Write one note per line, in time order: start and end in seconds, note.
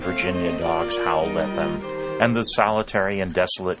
0.00 0.61 A3
0.00 0.60 C4
0.00 0.58 C5
0.00 0.31 F5
0.31 0.61 D#5
0.58 1.21 A#3
0.58 1.20 F4
0.58 2.39 A#4
0.58 1.20 D5
1.20 1.81 G3
1.20 1.50 D#4
1.20 1.80 D#5
1.51 1.80 F4
1.80 2.43 D#3
1.80 2.40 G4
1.80 2.41 C5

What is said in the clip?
Virginia dogs howled at them, and the solitary and desolate